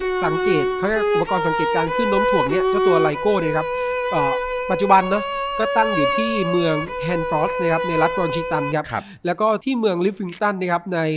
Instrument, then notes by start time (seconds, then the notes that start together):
violin
0.00 F#4
0.94 G#4
1.25 A#4
1.88 B4
2.49 F#4
3.12 B4
4.99 C#5
6.88 B4